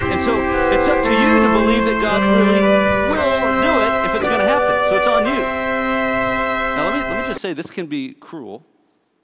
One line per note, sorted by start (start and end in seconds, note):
0.00 0.52 C4
0.00 2.09 E4
0.00 1.04 G4
0.00 2.09 C5
0.52 1.03 B3
1.03 2.08 A3
1.03 1.57 A4
1.59 2.62 C5
2.09 3.14 G3
2.09 7.35 G4
2.09 3.15 D5
2.62 3.14 B4
3.16 4.21 C4
3.16 4.21 C5
3.16 4.21 E5
4.22 5.25 B3
4.22 5.26 D5
4.22 5.25 D5
5.25 7.36 C4
5.25 7.36 C5
5.25 7.36 E5